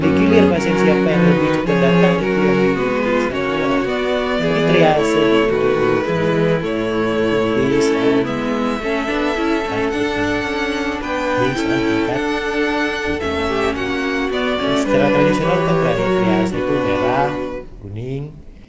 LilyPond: <<
  \new Staff \with { instrumentName = "violin" } { \time 4/4 \tempo 4 = 109 fis'8 gis'8 ais'4 b'4 cis''4 | ais'4 b'4 cis''4 d''4~ | d''4 cis''4 b'2 | cis''2 a'4 e''4~ |
e''2 fis''2 | g''2 fis''2 | e''4 fis''4 d''4 b'4 | cis''2 b'2 | }
  \new Staff \with { instrumentName = "violin" } { \time 4/4 cis'4 fis'2 gis'4 | fis'4. f'8 fis'2 | gis'4 e'4 fis'4 e'4~ | e'1 |
a'1 | b'4 a'2.~ | a'8 g'8 fis'2 b'4~ | b'4 ais'4 fis'2 | }
  \new Staff \with { instrumentName = "viola" } { \time 4/4 ais8 b8 cis'4 dis'4 cis'4~ | cis'4 b4 cis'4 b4~ | b4 a2 gis4 | a2 cis'4 b4 |
cis'8 d'8 e'8 cis'8 d'2~ | d'4 e'4 d'2 | cis'2 b8 cis'8 d'4 | g'4 fis'8 e'8 d'2 | }
  \new Staff \with { instrumentName = "cello" } { \time 4/4 fis,4 fis4 f8 dis8 f4 | fis4 gis4 ais4 b4 | e4 a4 dis4 e4 | a,2 a4 gis4 |
a8 b8 cis'8 a8 d'4 cis'4 | b4 cis'4 d'2 | a4 ais4 b8 a8 g8 fis8 | e4 fis4 b,2 | }
>>